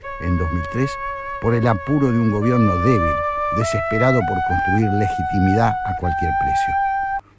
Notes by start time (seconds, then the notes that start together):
0.02 C#5
2.41 D5
3.61 E5
4.20 F#5
4.49 G5
4.80 F#5
6.02 G5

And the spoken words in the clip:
en 2003 por el apuro de un gobierno débil, desesperado por construir legitimidad a cualquier precio.